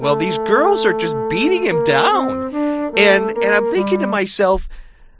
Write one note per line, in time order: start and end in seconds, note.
0.00 1.67 A3
1.69 2.10 A#3
2.10 2.51 C4
2.51 2.92 D4
2.92 3.33 A3
3.34 3.75 A#3
3.75 4.16 G3